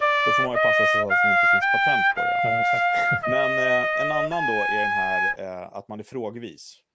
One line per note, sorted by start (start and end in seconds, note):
0.00 0.51 D5
0.53 1.07 D#5
1.09 1.61 F5
1.61 2.14 G5
2.16 3.22 F5
3.22 4.29 D#5
4.30 5.36 G#5